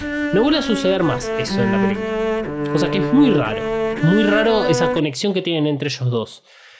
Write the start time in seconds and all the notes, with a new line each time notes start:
0.00 D4
0.49 C#4
1.01 B3
1.22 A3
1.49 G3
1.95 A3
2.46 D3
3.47 A3
3.99 D4
4.46 B3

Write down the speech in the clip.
no vuelve a suceder más eso en la película. Cosa que es muy raro, muy raro esa conexión que tienen entre ellos dos.